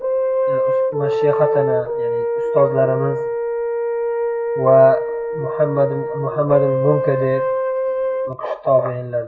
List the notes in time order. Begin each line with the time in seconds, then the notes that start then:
0.00 C5
0.92 A4
1.85 A#4
6.47 C5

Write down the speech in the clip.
e, mashihatana ya'ni ustozlarimiz va muhammad muhammad munkadir u